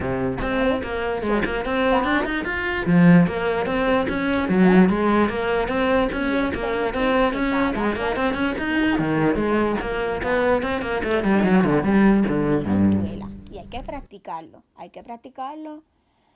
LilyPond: \new Staff \with { instrumentName = "cello" } { \time 4/4 \tempo 4 = 147 c4 c'4 ais4 gis8 ais8 | c'4 d'8 dis'8 f'4 f4 | ais4 c'4 cis'4 fis4 | gis4 ais4 c'4 cis'4 |
ais4 c'4 cis'4 gis8 ais8 | c'8 cis'8 dis'4 dis4 gis4 | ais4 b4 c'8 ais8 a8 g8 | fis8 d8 g4 d4 g,4 | }